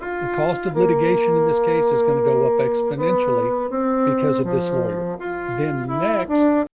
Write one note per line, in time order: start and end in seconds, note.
0.00 0.74 F4
0.74 2.96 A#3
2.96 3.70 B3
3.70 4.44 C4
4.44 5.18 F3
5.19 5.88 F4
5.88 6.25 E4
6.28 6.65 D4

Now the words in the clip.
The cost of litigation in this case is going to go up exponentially because of this lawyer. Then, next,